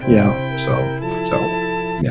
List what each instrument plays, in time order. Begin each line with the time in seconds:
0.00 tuba C3, cello E4, horn C5, oboe G5
0.50 horn A#4
0.99 tuba F3, horn A4, oboe A5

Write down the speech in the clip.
Yeah. You know? So so yeah.